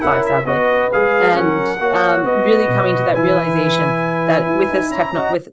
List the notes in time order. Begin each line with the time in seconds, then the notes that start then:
0.00 C#4 E4 A#4 F#5
0.26 E5
0.44 B3 F#4 B4 D#5
0.92 G#3 G#4 F5
1.33 F#3 C#4 A#4 F#5
1.79 A#3 F#4 C#5
2.24 B3 B4 D#5
2.67 B2
3.13 E3 E4 G#5
4.45 E4
4.69 D#4
4.90 C#4 C#5 A#5
5.14 F#4 D#5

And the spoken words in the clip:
five, sadly. And um, really coming to that realization that with this techno with